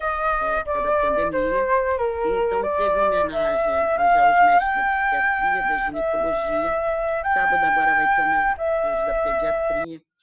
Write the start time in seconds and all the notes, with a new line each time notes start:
0.00 D#5
0.65 D5
1.32 C5
1.98 A#4
2.62 D5
3.32 E5
3.97 F5
4.59 G5
5.93 E5
7.23 G5
8.57 E5